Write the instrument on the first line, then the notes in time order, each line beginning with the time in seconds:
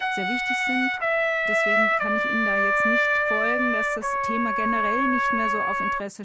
trumpet
0.00 F#5
1.00 E5
1.99 D5
4.01 C#5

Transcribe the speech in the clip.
sehr wichtig sind. Deswegen kann ich Ihnen da jetzt nicht folgen, dass das Thema generell nicht mehr so auf Interesse